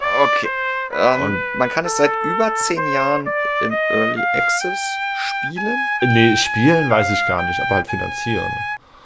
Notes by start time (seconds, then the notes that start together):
0.00 D5
0.44 C5
0.91 B4
1.84 A4
2.76 C5
3.25 D5
3.69 D#5
4.16 F5
4.59 G5
5.55 G#5
5.99 G5
6.44 G#5
6.90 F5
7.37 G5
7.87 G#5